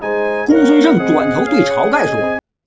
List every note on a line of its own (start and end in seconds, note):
0.00 0.49 G#3
0.00 0.48 D#4
0.00 0.47 C5
0.00 0.49 G#5
0.47 0.97 A#3
0.47 0.97 A#4
0.47 0.95 C#5
0.47 1.46 F#5
0.96 1.45 C4
0.96 2.39 G#4
0.96 1.45 D#5
1.45 2.19 C#4
1.45 1.93 C#5
1.45 1.69 F5
1.69 1.93 F#5
1.93 2.39 D#5
1.93 2.39 G#5
2.19 2.39 C4